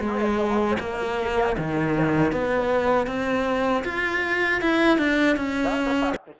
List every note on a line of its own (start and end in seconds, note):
0.00 0.77 G#3
0.79 1.56 A#3
1.57 2.32 D#3
2.32 3.06 B3
3.06 3.83 C4
3.84 4.61 F4
4.61 4.98 E4
4.98 5.36 D4
5.36 6.13 C#4